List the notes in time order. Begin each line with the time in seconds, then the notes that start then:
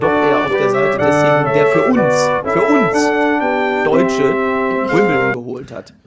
0.00 D4 F#4 A4 D5
0.48 G3 G4 B4
0.73 C#5 E5
0.96 D3 A4 D5 F#5
1.43 A3 C#5 E5
1.72 G4
1.93 B3 F#4 B4 D5
2.42 C#4 E4 A4 E5
2.92 D4 F#5
3.40 B3 G4 G5
3.91 C4 E5
4.88 G#3 G#4 F5
5.11 G3 A#4